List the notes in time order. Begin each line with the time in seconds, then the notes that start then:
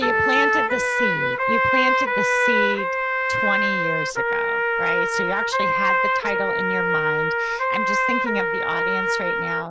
0.01 A4
0.69 B4
1.38 C5
2.06 B4
2.76 C5
4.15 A#4
5.52 C5
6.22 A#4
7.59 C5
8.26 A#4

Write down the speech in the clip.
maybe I you planted the seed. You planted the seed 20 years ago, right? So you actually had the title in your mind. I'm just thinking of the audience right now